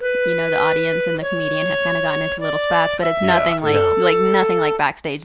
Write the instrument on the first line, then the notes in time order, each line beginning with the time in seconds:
clarinet
0.00 B4
1.21 C#5
2.40 D5
3.01 E5
3.61 A4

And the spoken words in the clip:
you know, the audience and the comedian have kind of gotten into little spats, but it's Yeah. nothing like Yeah. like nothing like backstage.